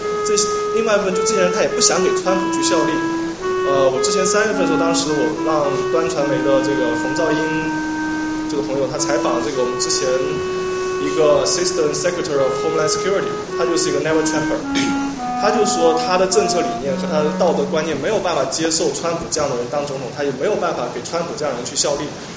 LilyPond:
\new Staff \with { instrumentName = "clarinet" } { \time 4/4 \tempo 4 = 107 gis'2 a'4 gis'8 fis'8 | e'2 fis'4 gis'4 | cis'4 dis'8 e'8 fis'4 dis'4~ | dis'1 |
e'4 fis'2.~ | fis'2 gis'2 | fis'4 dis'4 cis'4 b4~ | b4 ais4 fis2 | }